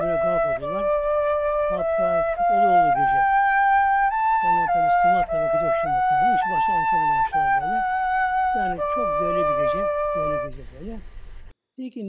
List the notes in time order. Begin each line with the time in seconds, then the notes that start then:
0.00 E5
0.61 D5
1.77 E5
2.36 F5
2.94 G5
4.10 A5
4.67 F5
5.27 E5
5.85 F#5
6.41 A5
7.32 G5
7.59 F#5
8.77 D5